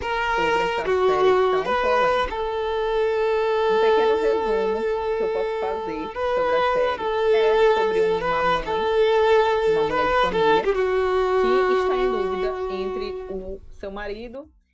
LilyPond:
\new Staff \with { instrumentName = "violin" } { \time 4/4 \tempo 4 = 144 ais'2 fis'2 | b'4. a'2~ a'8~ | a'1~ | a'2~ a'8. b'4~ b'16~ |
b'8. a'2. b'16~ | b'8. a'2. b'16~ | b'8. a'8. g'16 fis'2~ fis'16~ | fis'1 | }